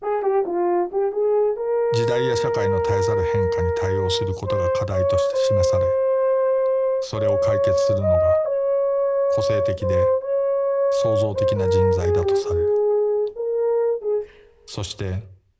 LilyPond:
\new Staff \with { instrumentName = "horn" } { \time 4/4 \tempo 4 = 135 gis'8 g'8 f'4 g'8 gis'4 ais'8~ | ais'1~ | ais'2 c''4 cis''4 | c''1 |
cis''2 dis''4 cis''4~ | cis''2 c''4 cis''4~ | cis''4. c''8 ais'4 gis'8 g'8 | gis'2 ais'4. gis'8 | }